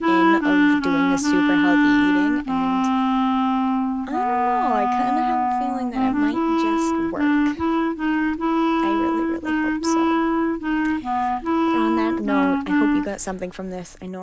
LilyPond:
\new Staff \with { instrumentName = "clarinet" } { \time 4/4 \tempo 4 = 147 e'4 d'4 cis'4 d'4~ | d'2 c'2~ | c'2 b2~ | b2~ b8 c'8 d'8 e'8~ |
e'4. d'4 e'4 dis'8~ | dis'8 e'2~ e'8 dis'4 | e'2 dis'4 b4 | e'2 cis'4 d'4 | }